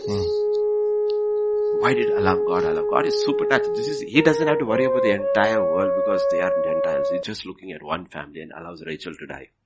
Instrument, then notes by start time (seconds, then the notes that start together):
horn
0.00 G#4
4.13 A#4
4.66 C5
5.17 C#5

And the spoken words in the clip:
Mm. Why did allow God allow? God is supernatural. This is, he doesn't have to worry about the entire world because they are Gentiles. He's just looking at one family and allows Rachel to die.